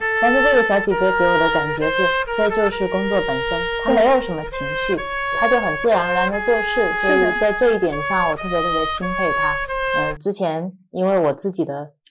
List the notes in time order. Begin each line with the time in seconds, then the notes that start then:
0.00 A4
0.90 A#4
1.80 C5
2.26 A#4
2.49 A4
2.70 A#4
4.52 C5
4.96 C#5
5.90 C5
6.31 G#4
7.91 C#5
8.36 D#5
9.01 C#5
9.68 C5